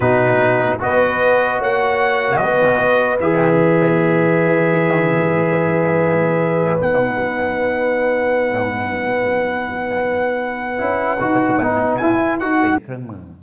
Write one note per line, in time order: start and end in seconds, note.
0.00 0.79 B2
0.00 0.79 D#4
0.00 0.78 F#4
0.00 0.79 B4
0.79 1.60 B3
0.79 3.19 F#4
0.79 1.58 B4
0.79 1.62 D#5
1.58 2.40 A#3
1.58 2.38 C#5
1.58 2.36 F#5
2.36 3.16 D#5
2.43 3.19 B3
2.43 12.78 B4
3.19 6.79 E3
3.19 6.78 G#4
3.19 6.80 E5
6.78 10.80 B3
6.78 10.77 D#4
6.78 11.97 F#5
10.77 11.20 C#4
10.77 11.17 E4
11.20 11.60 D#4
11.20 11.60 F#4
11.60 12.00 B3
11.60 12.01 D#4
11.97 12.40 E4
11.97 12.41 E4
11.97 12.37 G#5
12.39 12.78 D#4
12.39 12.78 F#4
12.39 12.78 F#5